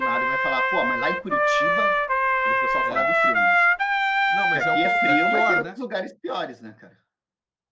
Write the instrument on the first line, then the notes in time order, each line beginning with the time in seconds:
trumpet
0.00 C5
1.29 D5
2.08 C5
2.94 E5
3.34 F5
3.78 G5
4.60 F5